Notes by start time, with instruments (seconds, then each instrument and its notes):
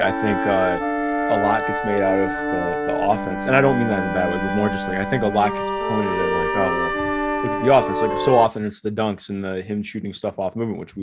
0.00 bassoon C#4, clarinet E4, oboe A4, flute G5
0.77 clarinet D4, bassoon D4, flute F5
1.55 flute F#5
2.32 bassoon D3
3.10 bassoon G3, oboe B4, flute G5
5.38 clarinet G4, oboe D5, flute A#5
5.79 bassoon A3
6.18 bassoon A#3
6.51 bassoon C4
6.92 bassoon D4, flute A5
7.70 bassoon D3, clarinet F#4
8.08 oboe C5